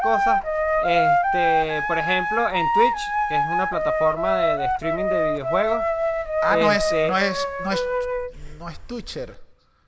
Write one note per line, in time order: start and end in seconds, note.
0.00 0.42 G5
0.43 0.83 D#5
0.83 1.23 F5
1.23 1.64 G5
1.67 2.51 G#5
2.52 2.93 A#5
2.93 3.72 G#5
3.72 4.14 D#5
4.15 4.57 E5
4.57 4.78 F#5
4.81 4.96 E5
4.96 5.38 D#5
5.42 6.25 E5
6.25 7.08 D#5
7.08 7.70 C#5
7.70 8.33 B4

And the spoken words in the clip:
cosas. Este, por ejemplo, en Twitch, que es una plataforma de, de streaming de videojuegos. Ah, no es, Este- no es, no es, no es Twitcher.